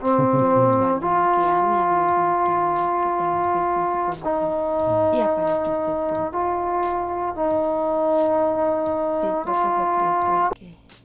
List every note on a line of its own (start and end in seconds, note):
0.00 1.01 C4
1.01 4.17 F4
4.23 6.32 D#4
6.32 7.35 F4
7.35 9.46 D#4
9.46 10.51 F4